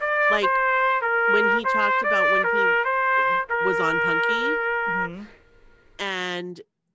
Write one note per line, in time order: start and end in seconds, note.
0.00 0.41 D5
0.42 1.01 C5
1.01 1.62 A#4
1.64 2.03 C5
2.03 2.43 D5
2.43 2.84 A#4
2.84 3.46 C5
3.49 5.12 A#4